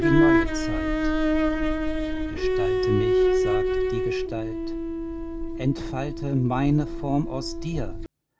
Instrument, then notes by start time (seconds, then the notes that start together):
viola
0.00 E4
0.45 D#4
2.37 F#4
4.26 E4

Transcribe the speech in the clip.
die neue Zeit. Gestalte mich, sagt die Gestalt, entfalte meine Form aus dir,